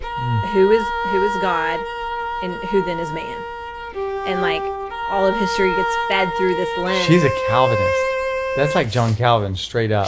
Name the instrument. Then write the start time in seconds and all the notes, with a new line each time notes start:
violin
0.02 A#4
3.93 G4
4.90 A#4
6.86 C5